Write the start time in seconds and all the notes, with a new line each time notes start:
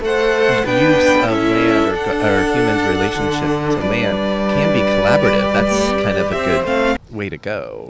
0.00 A3 A4 C5 F#5
0.64 B3 D4 B4 G5
1.26 C#4 E4 A4 E5
1.88 D4
1.94 F#5
3.15 D3
3.80 G3 B4 D5
5.05 G4
6.31 C4 C5 E5
6.63 A3 C4 F5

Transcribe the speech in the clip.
use of land or or humans relationship to land can be collaborative. That's Mhm. kind of a good way to go.